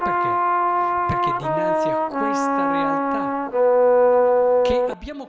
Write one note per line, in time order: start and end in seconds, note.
0.00 1.41 F4
1.42 2.11 D#4
2.11 3.50 C#4
3.50 4.92 B3